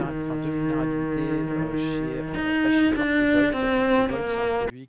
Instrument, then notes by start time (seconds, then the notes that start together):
cello
0.00 D#3
2.34 D#4
2.95 D4
3.52 C4
4.09 A#3